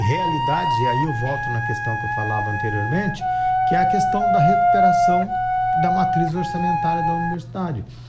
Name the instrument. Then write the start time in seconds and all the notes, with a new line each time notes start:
flute
0.00 A#5
1.06 G#5
3.18 F#5
4.19 F5
5.25 F#5
6.35 G#5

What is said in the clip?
realidades, e aí eu volto na questão que eu falava anteriormente, que é a questão da recuperação da matriz orçamentária da universidade.